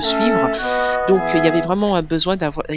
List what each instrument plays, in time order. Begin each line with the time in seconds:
0.00 bassoon A3, clarinet C#4, oboe A4, flute E5
0.56 clarinet B3, bassoon B3, oboe F#4, flute D#5
1.13 bassoon E3, oboe G#4, flute E5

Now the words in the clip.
suivre. Donc il y avait vraiment un besoin d'avoir, il